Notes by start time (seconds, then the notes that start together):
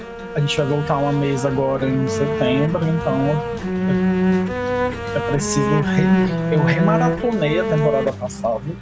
0.00 A#3
1.80 A3
2.69 A#3
3.62 F#3
4.47 B3
4.94 A#3
5.39 G#3
5.83 F#3
6.28 E3
7.18 A3